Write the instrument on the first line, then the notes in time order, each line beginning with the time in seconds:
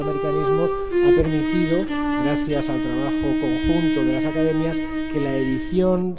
viola
0.00 G4
0.91 F4
1.25 D#4
1.88 D4
2.49 D#4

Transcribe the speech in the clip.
americanismos, ha permitido, gracias al trabajo conjunto de las academias, que la edición